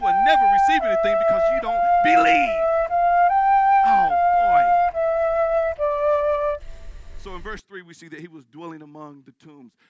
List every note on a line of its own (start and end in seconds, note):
0.00 0.80 G5
0.80 1.62 E5
1.64 2.46 F5
2.46 2.87 E5
2.89 3.28 F5
3.28 4.09 G5
4.09 4.91 F5
4.93 5.75 E5
5.77 6.59 D5